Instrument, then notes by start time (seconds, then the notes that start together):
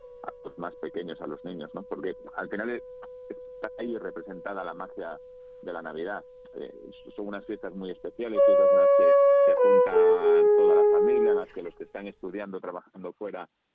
horn
0.00 B4
8.34 C#5
9.57 B4
9.91 A4
10.20 G#4